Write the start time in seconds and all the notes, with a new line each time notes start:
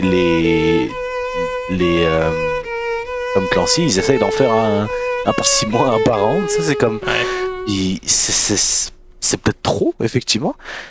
0.00 B4
0.42 A4
0.88 B4
1.79 C#5
2.19 B4
2.63 A#4
3.05 B4
3.96 A4
4.84 B4
5.25 C#5
5.71 B4
5.89 A4
6.14 G#4
7.01 F#4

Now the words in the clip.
les, les euh, Tom Clancy, ils essayent d'en faire un, un par six mois, un par an. Ça, c'est comme. Ouais. Puis c'est- c'est c'est peut-être trop, effectivement.